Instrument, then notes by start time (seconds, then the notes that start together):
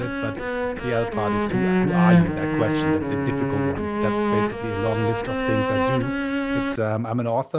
cello
0.00 C#4
0.39 B3
0.78 A#3
1.11 G#3
1.52 F#3
1.88 F3
2.27 D#3
3.01 C#3
3.76 G#3
4.50 A#3
5.26 C4
6.01 C#4